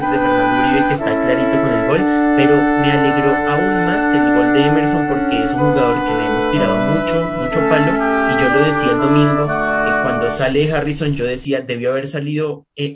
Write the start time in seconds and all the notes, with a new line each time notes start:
0.00 B3 D4 B4 G5
0.97 C#4 E4 A4 E5
1.94 D4 F#5
2.92 D3
3.88 D4
5.05 C#4
5.56 B3 B4
6.05 A3
6.53 G3 E5
7.03 E3
7.50 A3 C#4 A4
7.98 G4
8.48 D3 D4 D5
8.97 E4
9.43 A3 F#4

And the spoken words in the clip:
de Fernando Uribe que está clarito con el gol, pero me alegró aún más el gol de Emerson porque es un jugador que le hemos tirado mucho, mucho palo y yo lo decía el domingo, eh, cuando sale Harrison, yo decía, debió haber salido eh,